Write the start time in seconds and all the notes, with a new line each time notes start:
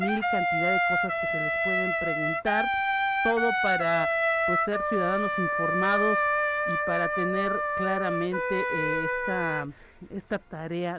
0.00 F5
0.08 G5
0.21 F5
1.08 E5
2.45 G5
3.36 F#5
3.80 E5
4.72 D5
8.31 B4